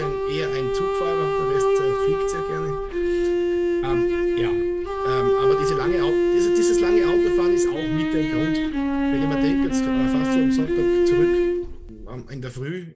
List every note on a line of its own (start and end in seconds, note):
0.00 2.90 G4
2.92 4.85 F4
4.85 5.82 G4
5.82 7.75 F4
7.75 8.71 D#4
8.72 9.68 C#4
9.68 10.65 C4
10.67 11.63 F4